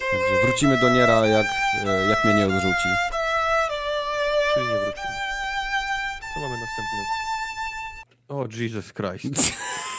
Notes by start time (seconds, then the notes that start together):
0.00 C5
0.62 E5
1.23 G5
1.85 E5
2.48 F5
3.12 E5
3.69 D5
4.96 G5
6.21 A5